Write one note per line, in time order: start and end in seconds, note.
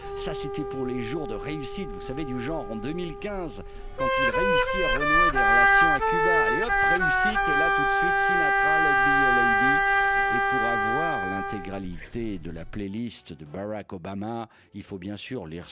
0.00 3.98 G4
3.98 4.31 C5
4.32 4.65 B4
4.65 4.99 C5
4.99 5.32 D5
5.33 5.99 G4
5.99 6.66 A4
6.67 6.99 G4
6.99 7.32 F#4
7.33 11.83 G4